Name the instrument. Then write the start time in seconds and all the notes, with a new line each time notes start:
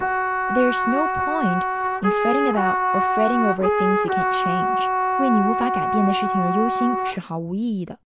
trombone
0.00 F#4
2.03 G#4
2.55 F#4
3.62 G#4
4.08 F#4